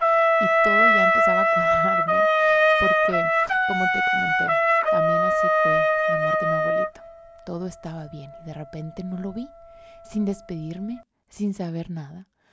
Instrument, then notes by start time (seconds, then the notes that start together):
trumpet
0.00 E5
2.07 D#5
3.11 E5
3.49 F#5
4.48 E5
4.84 D#5
6.91 E5